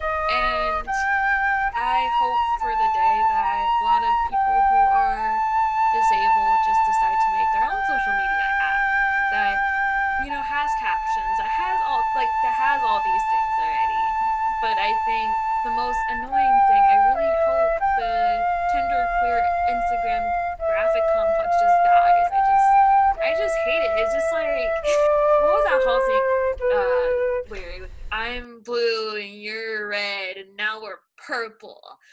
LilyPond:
\new Staff \with { instrumentName = "flute" } { \time 4/4 \tempo 4 = 70 dis''4 g''4 ais''4 a''4 | ais''4 g''4 a''2~ | a''4 g''2. | a''1~ |
a''2. g''4 | e''8. g''16 f''2. | e''4 f''4 g''4 e''4~ | e''4 d''4 c''4 b'4 | }